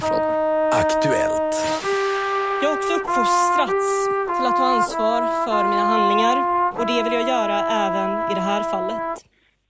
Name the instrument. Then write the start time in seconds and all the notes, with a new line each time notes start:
trombone
0.01 D#4
1.82 G4
3.06 F4
3.67 G4
4.27 F4
4.90 E4
5.50 F4
6.77 E4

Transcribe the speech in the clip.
frågor. Aktuellt. Jag har också uppfostrats till att ta ansvar för mina handlingar och det vill jag göra även i det här fallet.